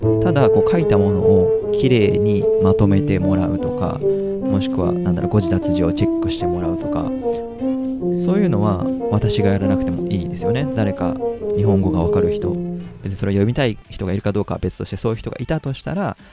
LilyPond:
\new Staff \with { instrumentName = "tuba" } { \time 4/4 \tempo 4 = 150 a,4 a4 gis4 a4 | gis8 fis8 gis4 a4 d4 | d'4 b4 g4 c'4 | f4 f'8 e'8 d'4 e'4 |
f'8 e'8 d'8 c'8 ais4 c'4 | f2 c'8 ais8 gis8 ais8 | c'4 f4 ais8 c'8 cis'8 c'8 | ais8 gis8 g8 dis8 gis4 f4 | }